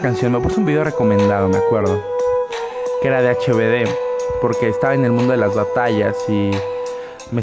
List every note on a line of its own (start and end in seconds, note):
0.00 0.89 F#4
0.91 1.36 B4
1.36 1.78 A#4
1.78 2.00 G#4
2.03 2.48 B4
2.48 2.71 A#4
2.72 7.23 B4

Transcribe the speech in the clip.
canción, me puse un video recomendado, me acuerdo. Que era de HBD. Porque estaba en el mundo de las batallas y me